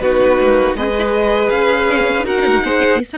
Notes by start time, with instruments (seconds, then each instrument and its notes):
0.00 cello B3, viola D#4, violin F#4 B4
0.40 cello A#3
0.74 cello G#3, viola G#4, violin B4 D#5
1.49 cello C#4, violin F5
2.24 cello D#4, viola F#4, violin A#4 F#5
2.64 viola G#4, violin C5